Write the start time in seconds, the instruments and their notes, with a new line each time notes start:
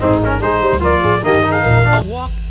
0.00 tuba G#2, trombone C4, horn D#4, trumpet G#4
0.24 trombone C#4, trumpet A#4
0.40 tuba G#3, trombone D#4, horn G#4, trumpet C5
0.61 tuba G3, horn C5
0.79 tuba F3, trombone F4, horn A#4, trumpet D5
1.01 horn G#4
1.22 tuba D#3, trombone A#3, horn G4, trumpet D#5
1.42 trombone D#4
1.49 horn G#4, trumpet F5
1.62 tuba A#2, horn A#4
1.84 trombone D4
1.94 horn G#4